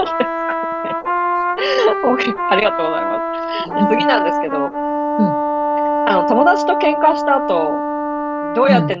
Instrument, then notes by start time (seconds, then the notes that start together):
trombone
0.04 E4
1.05 F4
1.57 G4
2.37 F4
2.63 E4
3.72 D4
4.47 C#4
4.71 D4